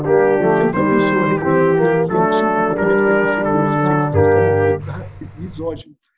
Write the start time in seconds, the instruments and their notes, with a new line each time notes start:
0.00 trombone A#3, horn D4, trumpet G4
0.06 tuba G3
0.38 tuba F3, trombone A3
0.72 tuba D#3, trombone G3, horn G4, trumpet C5
1.37 tuba E3, trombone C4, trumpet G4
1.76 trombone A#3
2.08 tuba F#3, trombone A3, horn D4, trumpet A4
2.77 trombone G3, tuba G3, trumpet A#4
3.44 tuba D3, trumpet A4
3.79 trombone F#3
4.12 tuba G2, trombone A#3, trumpet G4